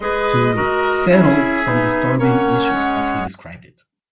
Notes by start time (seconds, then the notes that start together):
0.00 G#3 G#4 B4 D#5
0.54 F#4 A#4
1.09 C#4 E4 G#4 E5
1.63 B3 D#4
2.17 A#3 C#4 C#5 F#5
2.73 G#3